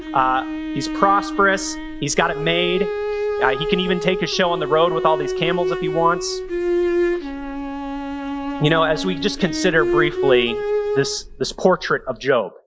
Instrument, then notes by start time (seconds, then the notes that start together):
viola
0.00 D#4
2.16 G#4
4.31 F#4
6.49 F4
7.21 C#4
9.38 D#4
9.75 F4
10.12 F#4
10.46 G#4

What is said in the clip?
Uh, he's prosperous. He's got it made. Uh, he can even take a show on the road with all these camels if he wants. You know, as we just consider briefly this, this portrait of Job